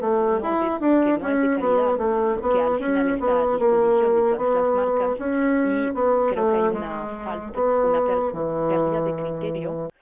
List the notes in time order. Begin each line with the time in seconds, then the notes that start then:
0.00 A3
0.42 E4
0.80 D4
1.21 C#4
1.59 B3
1.97 A3
2.42 B3
2.78 C#4
3.19 B3
3.58 A#3
4.36 B3
5.19 C#4
5.94 B3
6.35 A3
6.72 G#3
7.54 B3
8.33 E3